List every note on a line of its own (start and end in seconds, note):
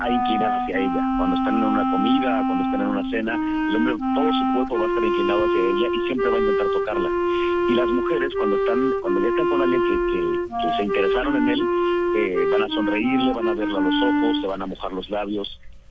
0.00 0.70 B3
0.70 3.23 C4
3.27 3.96 D#4
3.96 4.69 C4
4.71 6.14 F4
6.14 6.87 G4
6.91 8.31 F4
8.31 9.03 G4
9.03 10.48 F4
10.48 10.84 A#3
10.85 11.21 G4
11.21 11.56 D4
11.56 12.28 F4
12.32 12.66 G4
12.66 13.00 D#4
13.00 13.36 C4
13.38 13.56 F4
13.56 13.73 D#4
13.73 14.45 D4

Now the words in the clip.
a inclinar hacia ella. Cuando están en una comida, cuando están en una cena, el hombre, todo su cuerpo va a estar inclinado hacia ella y siempre va a intentar tocarla. Y las mujeres, cuando están, cuando ya están con alguien que, que, se interesaron en él, eh, van a sonreírle, van a verlo a los ojos, se van a mojar los labios,